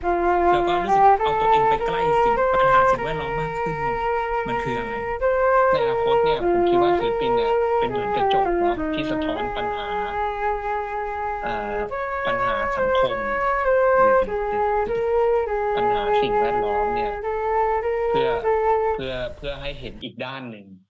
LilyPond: \new Staff \with { instrumentName = "flute" } { \time 4/4 \tempo 4 = 101 f'4. g'8 a'4 ais'4 | c''4 ais'2.~ | ais'8. c''4 ais'4 f'4 ais'16~ | ais'4~ ais'16 gis'8 g'8 f'8 dis'4 gis'16~ |
gis'1 | cis''4. c''8 cis''4 c''4 | gis'4 ais'4 gis'2~ | gis'4 a'4 ais'4 a'4 | }